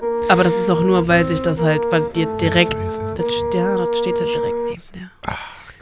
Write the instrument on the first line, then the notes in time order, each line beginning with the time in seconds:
bassoon
0.00 A#3
1.08 C4
1.56 A#3
2.14 A3
3.17 A#3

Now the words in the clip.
Aber das ist auch nur, weil sich das halt, weil dir direkt, das, ja, das steht halt direkt neben dir.